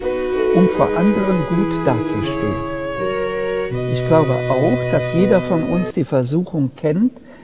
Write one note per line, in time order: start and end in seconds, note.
0.00 0.36 B3
0.00 1.49 D#4
0.00 0.73 F#4
0.00 2.23 B4
0.36 0.73 A3
0.73 1.12 G#3
0.73 2.95 G#4
1.14 1.50 F#3
1.49 1.87 E3
1.49 2.98 E4
1.87 2.21 D#3
2.21 2.95 C#3
2.21 3.71 C#5
2.98 3.70 F#3
2.98 5.91 F#4
2.98 3.70 A#4
3.70 5.17 B2
3.70 5.74 B4
3.70 5.91 D#5
5.17 5.91 B3
5.76 5.91 A4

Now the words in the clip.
um vor anderen gut dazustehen. Ich glaube auch, dass jeder von uns die Versuchung kennt,